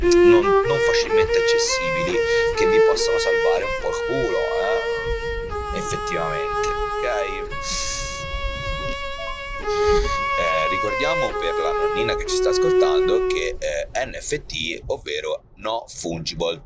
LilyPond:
\new Staff \with { instrumentName = "viola" } { \time 4/4 \tempo 4 = 142 f'4 g'8 ais'4 a'8 ais'4 | c''4 ais'4 a'4 ais'4~ | ais'8 c''8 ais'2.~ | ais'4 gis'2.~ |
gis'4.~ gis'16 cis''2~ cis''16~ | cis''2~ cis''8. gis'4 cis''16~ | cis''4.~ cis''16 c''4 gis'4~ gis'16~ | gis'4 fis'2. | }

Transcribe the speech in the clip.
non, non, facilmente accessibili che vi possano salvare un po' il culo. Eh? effettivamente, ok? Eh, ricordiamo per la nonnina che ci sta ascoltando che eh, NFT, ovvero No Fungible